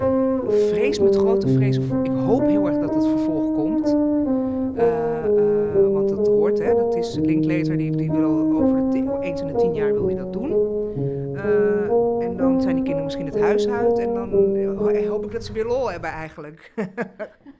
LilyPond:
\new Staff \with { instrumentName = "tuba" } { \time 4/4 \tempo 4 = 126 c'4 gis4 g4 c4 | c'4 d'4 dis'2 | d'4 c'4 ais4 gis4 | g4 gis4 ais4 dis4~ |
dis4 dis'4 c'4 cis'4 | ais8 gis8 fis4 gis4 cis4 | gis4 ais4 c'4 cis'4 | gis4 ais4 g4 gis4 | }